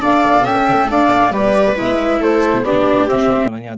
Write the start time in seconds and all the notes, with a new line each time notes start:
0.00 D4 A4 D5 F5
0.42 C#4 E5 G5
0.90 D4 D5 F5
1.31 G3 G4 B4 D5
1.75 G#3 E4 E5
2.19 A3 A4 C5
2.62 B3 D4 G4 D5
3.07 C4 E5